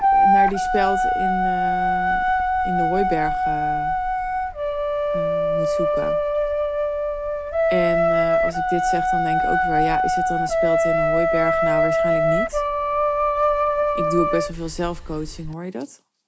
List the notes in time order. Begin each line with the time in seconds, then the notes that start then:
0.00 G5
0.52 F#5
4.53 D5
7.51 E5
8.51 F#5
10.48 E5
12.51 D5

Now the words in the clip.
naar die speld in, uh, in de hooiberg uh, moet zoeken. En als ik dit zeg, dan denk ik ook weer, ja, is het dan een speld in een hooiberg? Nou, waarschijnlijk niet. Ik doe ook best wel veel zelfcoaching, hoor je dat?